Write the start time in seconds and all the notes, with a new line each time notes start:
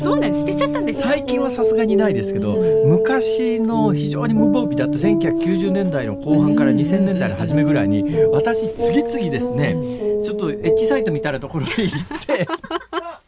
0.00 D4
0.95 C#4
1.26 B3
1.57 A3
1.88 G3
2.51 A3
3.72 D3
4.35 D4
5.02 E4
5.64 C#4
6.26 D4
6.86 C#4
7.49 D4
8.12 A3
8.78 A#3
9.37 B3
9.98 G#3
10.63 A3